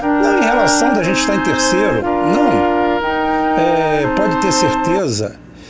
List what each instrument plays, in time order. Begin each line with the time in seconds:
0.00 bassoon D4, clarinet D4, oboe A#4, flute G5
0.98 bassoon C4, clarinet D#4, oboe C5, flute G#5
2.00 bassoon D4, clarinet F4, oboe A#4, flute F5
3.00 bassoon D#4, clarinet D#4, flute G5
4.01 bassoon C4, oboe C5, flute A5